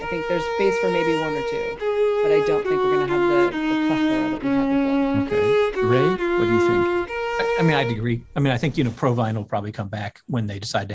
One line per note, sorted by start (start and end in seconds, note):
0.00 1.76 A#4
1.79 2.65 G#4
2.65 3.08 F#4
3.08 3.52 F4
3.52 4.40 D#4
4.42 5.29 C#4
5.29 5.73 G#4
5.75 6.18 F#4
6.18 7.07 F4
7.07 7.95 A#4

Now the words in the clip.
I think there's space for maybe one or two, but I don't think we're going to have the, the plethora that we had before. Okay. Ray, what do you think? I mean, I'd agree. I mean, I think you know, ProWein will probably come back when they decide to